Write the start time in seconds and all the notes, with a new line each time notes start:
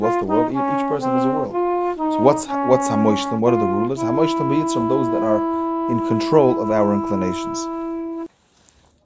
0.00 F4
0.26 D#4
0.51 C#4
0.98 C4
1.48 F4
1.95 D#4
2.44 C#4
3.40 F4
3.91 E4